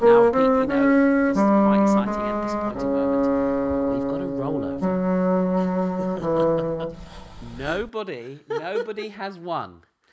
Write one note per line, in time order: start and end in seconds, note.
0.00 0.32 A#3
0.32 0.66 C4
0.66 1.34 C#4
1.34 2.03 G3
2.04 2.73 G#3
2.73 4.80 C#3
4.80 6.18 F#3
6.20 6.89 E3